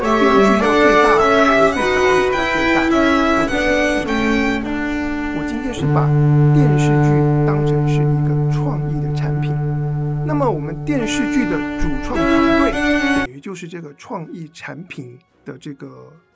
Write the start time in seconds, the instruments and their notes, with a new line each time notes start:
0.00 double bass A3, viola G4, flute C#5, violin E5
0.33 double bass G3
0.59 double bass D4, viola A4, flute D5, violin F#5
1.16 double bass C#4, flute E5, violin E5
1.45 viola G4
1.71 double bass D#4, flute B4, violin F#5
1.78 viola F#4
2.32 double bass E4, viola E4, violin G5
2.89 double bass C#4, flute A4, violin E5
3.47 double bass B3, viola D4, violin F#5
4.06 double bass A3, viola C#4, violin G5
4.62 double bass D4, viola D4, violin F#5
5.79 double bass D3
10.98 double bass D4
12.13 double bass C#4, viola E4, violin E5
12.71 double bass D4, viola D4, violin F#5
12.99 viola C#4